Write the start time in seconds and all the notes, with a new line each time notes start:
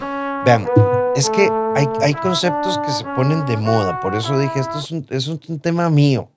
0.00 C#4
0.65 B3
1.21 A3
2.12 E4
2.42 D4
3.02 C#4
3.65 F#4
4.23 E4